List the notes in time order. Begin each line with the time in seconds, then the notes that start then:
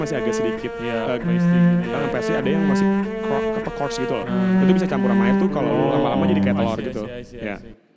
0.00 A3
0.58 A#3
1.23 F3
1.85 A#3
2.15 A3
2.43 G3
3.04 A3
3.65 A#3
4.27 F#3
4.90 G3
5.49 D3
6.13 G2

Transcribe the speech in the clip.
masih agak sedikit Iya, uh, pasty gitu ya. ah, pastry, ada yang masih cro- apa coarse gitu loh. Ah, Itu bisa campur sama air tuh kalau lu lama-lama jadi kayak I telur see, I gitu. see, I see, I Ya. see.